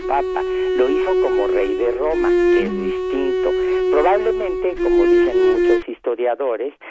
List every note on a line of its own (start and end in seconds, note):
0.00 2.11 F#4
2.12 2.64 F4
2.66 4.76 F#4
4.78 5.29 F4
5.29 5.55 F#4
5.55 5.82 F4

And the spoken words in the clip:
papa, lo hizo como rey de Roma, que es distinto. Probablemente, como dicen muchos historiadores,